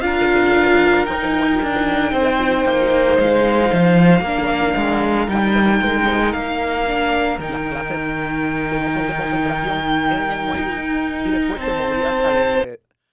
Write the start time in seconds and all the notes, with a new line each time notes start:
0.00 D4 F4 A#4 F5
1.05 D#4 G5
1.62 D4
2.12 C4 C5
2.65 A#3
3.18 G#3 F5
3.72 F3
4.20 A#3 D4 A#4
4.76 G#3
5.27 G3 D#4 G5
5.81 G#3
6.32 A#3 F5
6.86 D4
7.38 D#3 D#4 G5
10.56 D#4
11.57 C4 C5 A5